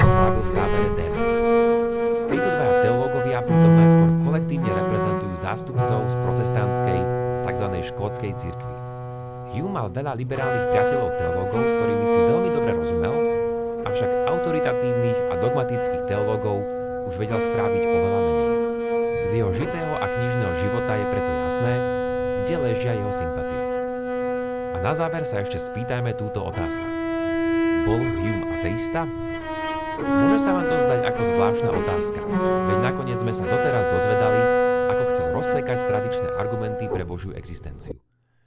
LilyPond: \new Staff \with { instrumentName = "double bass" } { \time 4/4 \tempo 4 = 52 fis8 gis8 ais4 b4 e4 | fis4 b,2.~ | b,4 b4 ais2 | b2. ais4~ |
ais4 b2.~ | b2. e'4~ | e'4. dis'8 cis'8 b8 ais8 gis8 | fis4 b2. | }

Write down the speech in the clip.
to spravil v závere Demeas. Títo dvaja teológovia pritom najskôr kolektívne reprezentujú zástupcov z protestantskej, tzv. škótskej cirkvi. Hume mal veľa liberálnych priateľov teológov, s ktorými si veľmi dobre rozumel, avšak autoritatívnych a dogmatických teológov už vedel stráviť oveľa menej. Z jeho žitého a knižného života je preto jasné, kde ležia jeho sympatie. A na záver sa ešte spýtajme túto otázku. Bol Hume ateista? Môže sa vám to zdať ako zvláštna otázka, veď nakoniec sme sa doteraz dozvedali, ako chcel rozsekať tradičné argumenty pre Božiu existenciu.